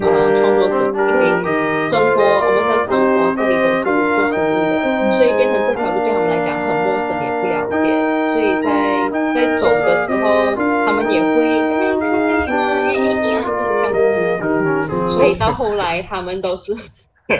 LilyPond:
<<
  \new Staff \with { instrumentName = "trumpet" } { \time 4/4 \tempo 4 = 125 g'2 ais'4 dis''4 | f''8 dis''8 d''4 c''4 dis''4 | f''4 g''2 gis''4 | f''1 |
g''2 ais''4 g''4 | f''4 dis''4 f''4 g''4~ | g''4 f''4 g''4 dis''4 | d''4 dis''4 ais'4 gis'4 | }
  \new Staff \with { instrumentName = "horn" } { \time 4/4 d'2 g'4 ais'4 | c''4 ais'4 g'4 c''4 | ais'2 c''2 | ais'1~ |
ais'2.~ ais'8 dis''8 | d''4 c''4 ais'2~ | ais'4 gis'4 g'4. a'8 | ais'4. gis'8 g'4 f'4 | }
  \new Staff \with { instrumentName = "trombone" } { \time 4/4 ais4. c'8 d'4 g'4 | f'2 dis'4 g'4 | f'4 dis'2. | d'1 |
dis'2 f'4 dis'8 ais'8~ | ais'8 gis'8 g'4 f'4 dis'4~ | dis'2 d'4 dis'4 | f'4 ais4 dis'8 cis'8 c'4 | }
  \new Staff \with { instrumentName = "tuba" } { \time 4/4 g2~ g8 f8 dis4 | a4 ais4 c'2 | d'4 dis'4 c'4 gis4 | ais1 |
dis'2 d'4 dis'4 | ais4 c'4 d'4 dis'4~ | dis'2 b4 c'4 | ais8 gis8 g8 f8 dis4 f4 | }
>>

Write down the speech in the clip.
呃创作者，因为生活我们的生活这里都是做生意的，嗯。所以变成这条路对他们来讲很陌生，也不了解，所以在在走的时候，他们也会哎可以吗？哎哎一啊一这样子，所以到后来他们都是